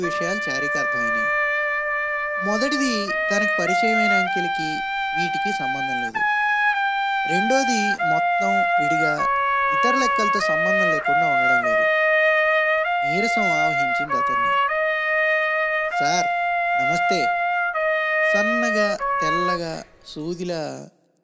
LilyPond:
\new Staff \with { instrumentName = "trumpet" } { \time 4/4 \tempo 4 = 98 d''1~ | d''4 dis''4 f''4 g''4~ | g''2 gis''4 g''4~ | g''4 f''2 cis''4~ |
cis''4 dis''4 f''4 dis''4~ | dis''4 f''2 cis''4 | dis''2 f''2~ | f''4 dis''2 cis''4 | }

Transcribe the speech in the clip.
విషయాలు చారికి అర్థమైనాయి మొదటిది తనకు పరిచయమైన అంకెలకి వీటికి సంబంధం లేదు. రెండోది మొత్తం విడిగా ఇతర లెక్కలతో సంబంధం లేకుండా ఉండడం లేదు. నీరసం ఆవహించింది అతన్ని. సార్ నమస్తే. సన్నగా తెల్లగా సూదిలా